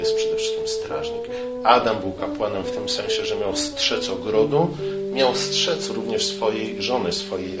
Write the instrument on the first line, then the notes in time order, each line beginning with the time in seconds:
tuba
0.00 A3
0.89 A#3
1.27 B3
1.72 C#4
2.18 D4
2.38 C#4
2.61 B3
3.03 A3
3.49 D4
3.70 C#4
3.89 B3
4.32 D3
4.77 G3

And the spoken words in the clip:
jest przede wszystkim strażnik. Adam był kapłanem w tym sensie, że miał strzec ogrodu, miał strzec również swojej żony, swojej